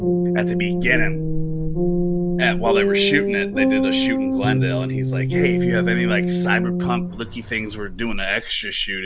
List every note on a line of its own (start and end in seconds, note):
0.00 0.87 F3
0.87 1.74 D#3
1.74 2.62 F3
2.64 3.52 G3
3.54 4.42 C4
4.42 5.30 C3
5.30 7.07 F3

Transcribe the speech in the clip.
at the beginning. And while they were shooting it, they did a shoot in Glendale, and he's like, "Hey, if you have any like cyberpunk looky things, we're doing an extra shoot.